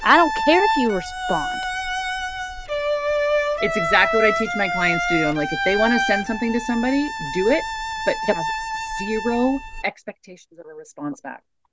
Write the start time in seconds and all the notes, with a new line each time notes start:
0.00 A5
0.88 F#5
2.68 D5
3.57 E5
4.45 F5
5.35 G5
6.25 A5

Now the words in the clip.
I don't care if you respond. It's exactly what I teach my clients to do. I'm like, if they want to send something to somebody, do it, but yep. have zero expectations of a response back.